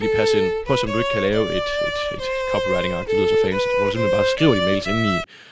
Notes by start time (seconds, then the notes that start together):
0.00 A4
0.65 B4
0.87 C#5
1.32 D5
2.18 C5
3.07 A4
3.50 B4
3.94 C5
4.37 D5
4.84 E5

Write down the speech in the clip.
lige passe ind. Prøv at se, om du ikke kan lave et, et, et copywriting-ark, det lyder så fancy, hvor du simpelthen bare skriver dine mails inde i,